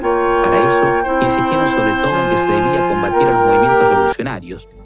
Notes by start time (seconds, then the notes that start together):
0.00 A#3 F4 C#5 G5
1.03 C4 E4 C5
2.07 F3 F4 G#5
3.10 A#3 A#4 G5
3.64 G4